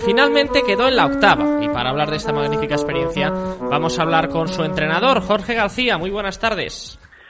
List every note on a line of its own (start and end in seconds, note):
0.00 0.44 A#3
0.47 0.90 B3
0.90 1.34 C#4
1.34 1.77 D4
1.77 2.22 G#3
2.22 2.67 A3
2.69 2.89 D3
2.89 3.12 E3
3.15 3.56 F#3
3.56 4.01 B2
4.02 4.44 C#3
4.44 5.33 F#3